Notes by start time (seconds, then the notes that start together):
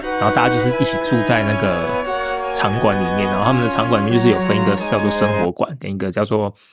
0.00 D#4 F#4 B4 F#5
0.69 E4 G#5
1.04 D#4
1.36 C#4 C#5
1.71 B3
2.05 A#3 F#4 F#5
2.42 G#5
2.71 B3 D#5
3.42 C#4 F4 C#5
4.09 F#3 F#4 A#5
4.44 F4
4.79 G#3 D#4 G#5
5.14 C5